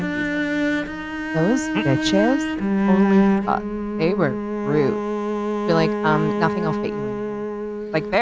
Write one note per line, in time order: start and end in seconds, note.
0.00 0.86 D4
0.86 2.57 D#4
2.59 3.42 G3
3.42 8.13 G#3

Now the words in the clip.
Jesus. Those Mm. bitches, holy fuck, they were rude. Be like, um, nothing will fit you in here. Like they